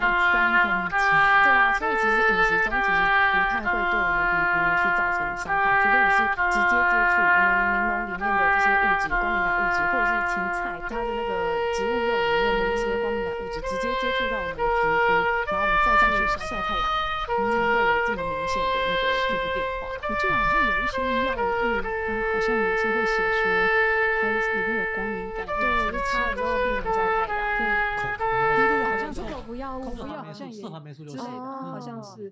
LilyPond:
\new Staff \with { instrumentName = "oboe" } { \time 4/4 \tempo 4 = 66 f'4 g'4 a'4 g'4 | f'2 g'4 f'4~ | f'4 g'4 f'2 | ais'2. c''4 |
ais'4 d''4 dis''4 ais'4 | c''2 d''4 c''8 ais'8 | a'1 | d''8 cis''8 b'8 a'8 gis'4 a'4 | }